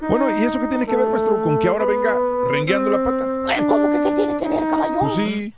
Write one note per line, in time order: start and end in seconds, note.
0.00 0.86 D#4
0.86 1.74 A3
1.76 2.64 B3
2.66 3.54 C4
3.54 4.42 D4
4.42 5.29 D#4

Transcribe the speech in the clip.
Bueno, ¿y eso qué tiene que ver, maestro, con que ahora venga rengueando la pata? Eh, ¿Cómo que qué tiene que ver, caballo? Pues sí.